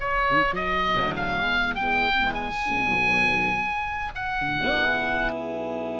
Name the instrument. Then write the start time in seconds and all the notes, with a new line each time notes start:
oboe
0.00 C#5
0.55 D#5
1.16 F5
1.74 G5
2.34 G#5
4.15 F#5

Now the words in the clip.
who came down took my sin away. And oh,